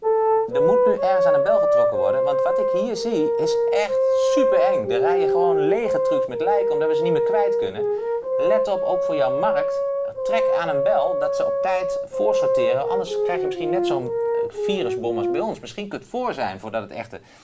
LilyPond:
\new Staff \with { instrumentName = "horn" } { \time 4/4 \tempo 4 = 124 a'4 b'4 cis''4 d''4 | c''2 ais'2 | c''2 g'2 | c''4 ais'2. |
gis'8 ais'8 c''4 cis''2~ | cis''4 c''4 cis''2~ | cis''4 c''4. ais'8 gis'8 fis'8 | f'4 ais'4 gis'8 fis'8 f'4 | }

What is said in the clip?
er moet nu ergens aan een bel getrokken worden, want wat ik hier zie is echt super eng. Er rijden gewoon lege trucks met lijken, omdat we ze niet meer kwijt kunnen. Let op, ook voor jouw markt, trek aan een bel dat ze op tijd voorsorteren. Anders krijg je misschien net zo'n eh, virusbom als bij ons. Misschien kunt het voor zijn voordat het echte...